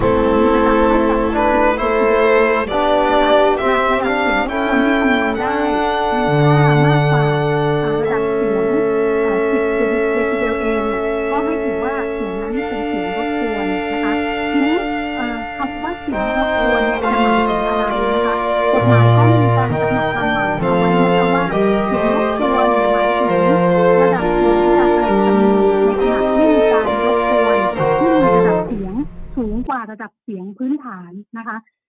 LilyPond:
<<
  \new Staff \with { instrumentName = "violin" } { \time 4/4 \tempo 4 = 67 a'4. b'8 c''4 d''4 | e''8 f''8 g''4 fis''2~ | fis''4 e''2.~ | e''2 f''2~ |
f''2 g''4 f''8 dis''8 | d''2 g''4 f''4 | dis''4 d''4 c''4 ais'4~ | ais'4 dis''4 d''4 c''4 | }
  \new Staff \with { instrumentName = "viola" } { \time 4/4 e'2 a'4 g'4~ | g'4 a'2.~ | a'1~ | a'1~ |
a'2 c''2 | ais'2. a'4 | ais'8 c''8 d''8 ais'4 a'8 f'4 | g'4. a'8 ais'4. a'8 | }
  \new Staff \with { instrumentName = "trombone" } { \time 4/4 c'4. d'8 e'4 d'4 | c'8 d'8 e'4 d'2~ | d'4 cis'2.~ | cis'2 d'2~ |
d'2 dis'4 f'4~ | f'2 dis'8 d'8 c'4 | g'4 f'2 d'4~ | d'4 dis'4 f'4 fis'8 f'16 dis'16 | }
  \new Staff \with { instrumentName = "double bass" } { \time 4/4 a2. b4 | c'4 cis'4 d'4 d4~ | d4 a2.~ | a2 d'2~ |
d'2 c'8 ais8 a4 | ais4 ais,4 dis4 f4 | g8 a8 ais4 f4 ais4 | g4 c'4 ais4 dis8 f8 | }
>>